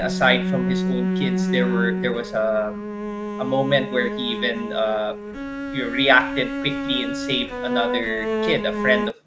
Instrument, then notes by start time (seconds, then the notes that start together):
cello
0.00 F#3
2.14 G#3
5.34 C#4
7.49 B3
8.04 A3
8.57 G#3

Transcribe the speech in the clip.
aside from his own kids, there were there was a a moment where he even uh, you know, reacted quickly and saved another kid, a friend of,